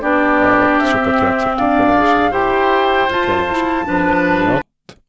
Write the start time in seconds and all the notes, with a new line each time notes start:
0.00 B3 D4 G4 D5
0.78 C4 E5
0.99 C4
1.56 D4 D5 F5
1.96 G#4
2.31 E4 G4 C5 G5
3.08 F4 A5
3.49 E4
3.84 F3 D4 B4